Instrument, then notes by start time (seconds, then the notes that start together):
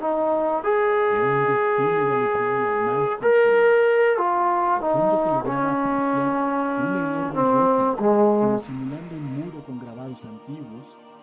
trombone
0.00 D#4
0.63 G#4
3.21 A#4
4.17 F4
4.80 D#4
5.45 C#4
7.33 C4
7.99 G#3